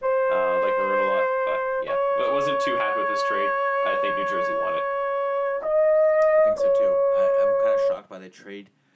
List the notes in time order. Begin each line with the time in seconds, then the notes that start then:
0.01 C5
1.86 C#5
5.62 D#5
6.56 C#5